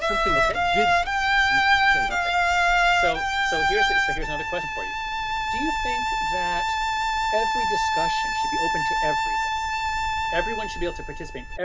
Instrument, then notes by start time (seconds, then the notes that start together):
violin
0.00 E5
0.54 F5
1.05 G5
2.10 F5
3.14 G5
4.22 A5